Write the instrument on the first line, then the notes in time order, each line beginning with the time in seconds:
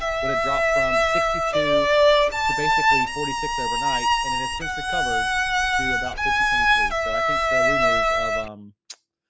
violin
0.00 E5
1.52 D5
2.31 A5
3.06 A#5
4.60 F#5
6.17 G#5
6.90 E5